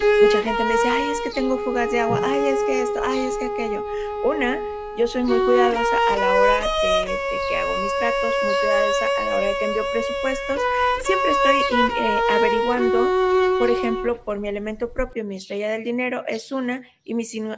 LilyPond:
\new Staff \with { instrumentName = "violin" } { \time 4/4 \tempo 4 = 136 gis'4 ais'2 gis'4~ | gis'1~ | gis'1 | fis'4 ais'4 b'4 dis''4 |
cis''1~ | cis''1 | b'4 cis''4. b'8 ais'4~ | ais'4 fis'2. | }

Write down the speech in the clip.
Mucha gente me dice, ay, es que tengo fugas de agua, ay, es que esto, ay, es que aquello. Una, yo soy muy cuidadosa a la hora de, que hago mis tratos, muy cuidadosa a la hora de que envío presupuestos. Siempre estoy eh, averiguando, por ejemplo, por mi elemento propio, mi estrella del dinero es una y mi signo,